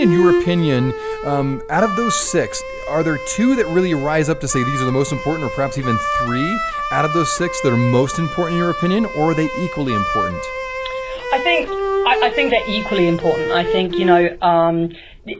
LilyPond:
\new Staff \with { instrumentName = "viola" } { \time 4/4 \tempo 4 = 134 f'4 a'2. | d''4 c''2.~ | c''2 d''4 c''4~ | c''4 d''4 e''4 d''4~ |
d''8 c''4. d''2 | c''2 d''4 c''4~ | c''4 b'4 g'4 a'8 ais'8 | c''4. ais'4 a'8 f'4 | }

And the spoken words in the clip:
in your opinion, um, out of those six, are there two that really rise up to say these are the most important, or perhaps even three out of those six that are most important in your opinion, or are they equally important? I think I, I think they're equally important. I think you know um, it,